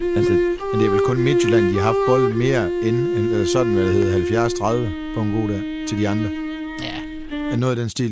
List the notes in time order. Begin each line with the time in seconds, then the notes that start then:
0.00 F4
0.59 G4
1.15 F4
1.73 G4
2.32 F4
4.65 D#4
7.30 D4